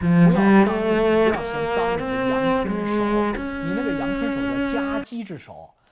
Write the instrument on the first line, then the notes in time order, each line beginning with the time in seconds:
cello
0.01 F3
0.35 G3
0.66 A3
1.35 A#3
1.99 C4
2.67 G#3
3.36 C#4